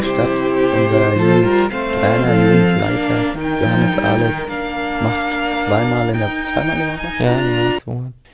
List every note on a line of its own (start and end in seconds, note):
0.00 1.14 C3
0.00 1.11 E4
0.00 1.15 G4
0.00 1.68 C5
1.14 1.42 F3
1.14 1.70 F4
1.14 1.43 A4
1.42 1.70 G3
1.42 1.71 A#4
1.70 2.23 A3
1.70 2.81 C4
1.70 2.26 C5
1.70 3.36 F5
2.23 2.78 F3
2.23 2.81 A4
2.81 3.34 A#3
2.81 3.36 D4
2.81 7.79 A#4
3.34 3.62 D#3
3.34 4.47 D#4
3.34 4.48 G5
3.64 3.92 F3
3.94 4.20 G3
4.20 4.47 D#3
4.47 6.14 A#3
4.47 6.13 D4
4.47 6.13 F5
6.13 7.25 D#4
6.13 7.26 D#4
6.13 6.96 G5
6.97 7.25 G#5
7.25 7.79 D4
7.25 7.79 F4
7.25 7.79 A#5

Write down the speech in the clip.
statt. Unser Jugendtrainer, Jugendleiter Johannes Alek macht zweimal in der zweimal die Woche. Ja, genau, zweimal.